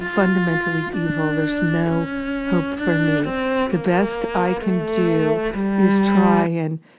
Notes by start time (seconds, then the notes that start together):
0.00 F4
0.92 D4
1.88 C#4
2.78 D4
3.24 C4
3.70 A#3
4.61 A3
5.53 G3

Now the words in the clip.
fundamentally evil. There's no hope for me. The best I can do is try and